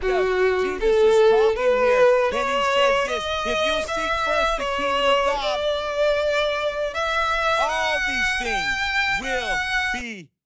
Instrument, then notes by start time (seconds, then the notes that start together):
violin
0.01 F#4
0.80 A4
1.55 B4
2.31 C#5
3.08 D#5
3.87 E5
4.59 C#5
5.41 D5
6.93 E5
7.69 F#5
8.44 G5
9.23 F#5